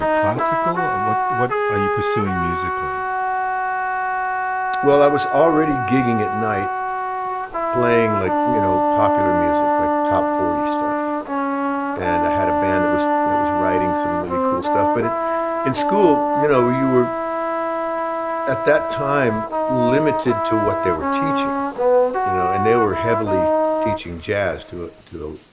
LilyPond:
\new Staff \with { instrumentName = "trombone" } { \time 4/4 \tempo 4 = 80 dis'8 e'8 fis'4 gis'4 fis'4~ | fis'1~ | fis'2 e'4 d'4~ | d'2. cis'4 |
d'2. c'8 d'8 | e'4 d'4 e'2~ | e'2 dis'4 e'4 | cis'4 b8 fis'4 e'8 dis'4 | }